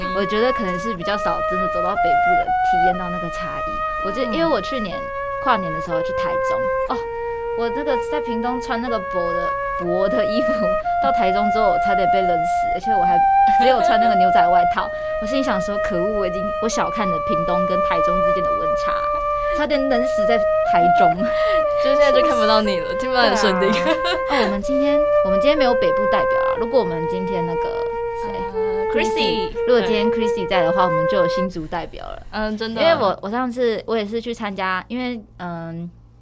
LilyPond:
\new Staff \with { instrumentName = "flute" } { \time 4/4 \tempo 4 = 61 cis''4 dis''4 f''8 fis''8 dis''4~ | dis''4 cis''4 c''4 ais'4~ | ais'4 cis''4 dis''4 f''4~ | f''4 g''4 f''4 dis''4~ |
dis''4 d''2. | dis''4 f''8 dis''8 d''4 c''4~ | c''4 d''4 c''4 ais'4~ | ais'4 a'4 ais'4 c''4 | }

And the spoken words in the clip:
我觉得可能是比较少真的走到北部的，体验到那个差异。我觉得，因为我去年跨年的时候去台中哦，我那个在屏东穿那个薄的。薄的衣服 到台中之后，我差点被冷死，而且我还只有穿那个牛仔外套。我心里想说，可恶，我已经我小看了屏东跟台中之间的温差，差点冷死在台中。就是现在就看不到你了，听不到你声音。哦，我们今天我们今天没有北部代表啊。如果我们今天那个谁，Chrissy，如果今天 Chrissy 在的话，我们就有新竹代表了。嗯，真的，因为我我上次我也是去参加，因为嗯。